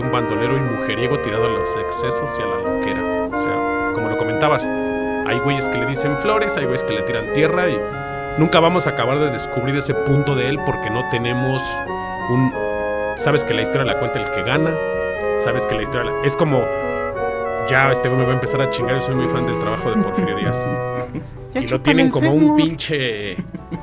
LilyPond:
<<
  \new Staff \with { instrumentName = "trumpet" } { \time 4/4 \tempo 4 = 91 dis''2. d''4 | dis''4 f''4 fis''4 gis''4 | f''4 fis''8 f''8 dis''2 | f''2. fis''4 |
a''4 gis''4 ais''4 gis''4 | fis''4 f''4 dis''2 | cis''4 e''4 fis''8 e''8 dis''4 | e''8 dis''8 cis''2 dis''4 | }
  \new Staff \with { instrumentName = "horn" } { \time 4/4 ais'4 c''2 ais'4~ | ais'8 a'8 ais'2 gis'4~ | gis'4 cis''2 c''4 | cis''1~ |
cis''2. c''4 | cis''8 dis''8 d''8 cis''4. c''4 | gis'4 cis''2 b'4~ | b'2 ais'4 b'4 | }
  \new Staff \with { instrumentName = "trombone" } { \time 4/4 g'2 f'2 | dis'4 f'4 dis'2 | f'8 dis'8 cis'4 ais'4 gis'4~ | gis'2. cis'4 |
fis'4. f'8 fis'8 f'8 dis'4 | ais'4 gis'4 ais'4 gis'8 fis'8 | e'4 gis'4 fis'2 | e'8 fis'8 gis'4 fis'2 | }
  \new Staff \with { instrumentName = "tuba" } { \time 4/4 dis'8 d'8 c'8 ais8 a4 ais4 | c'4 d'4 dis'4 c'4 | cis'8 c'8 ais8 gis8 fis4 gis4 | cis2 cis'4 a8 gis8 |
fis4 cis'4 fis4 gis4 | ais8 c'8 cis'4 fis4 gis4 | cis4 cis'8 b8 ais4 b8 ais8 | gis8 fis8 e4 fis4 b,4 | }
>>